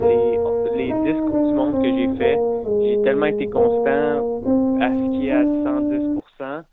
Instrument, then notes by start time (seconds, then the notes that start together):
tuba
0.00 A#3
0.89 D#4
1.32 D4
1.72 C4
2.20 A#3
2.64 G#3
3.54 A#3
4.45 C4
5.29 D4